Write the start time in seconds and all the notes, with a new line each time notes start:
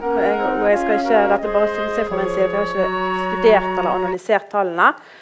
0.00 A#3 C#4 A#4 F#5
0.36 C4 D#4
0.68 C#4 F4 G#4 F5
1.02 F#4 A#4
1.37 G#3 G#4 C5 D#5
2.09 F3 C#5
2.76 F#3 F#4 A#5